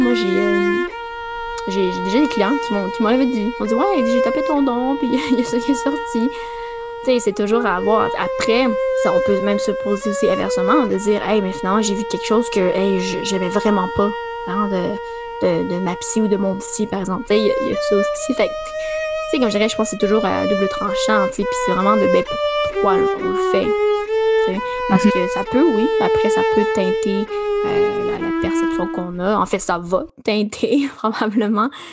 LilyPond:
\new Staff \with { instrumentName = "violin" } { \time 4/4 \tempo 4 = 66 f'4 ais'2. | c''4 ais'2. | gis'8 ais'8 c''2 cis''8 b'8 | ais'1~ |
ais'2. c''8 d''8 | dis''2 d''4 c''8 b'8 | c''8 d''8 g'8 fis'8 gis'8 a'8 b'4 | a'2 gis'4 e'4 | }